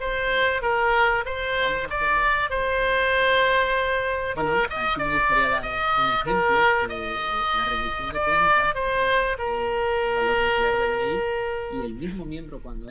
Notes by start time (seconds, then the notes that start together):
0.00 C5
0.61 A#4
1.25 C5
1.89 D5
2.49 C5
4.36 A#4
4.70 D#5
4.98 D5
5.62 D#5
6.25 A#4
6.89 D#5
8.14 D5
8.74 C5
9.38 A#4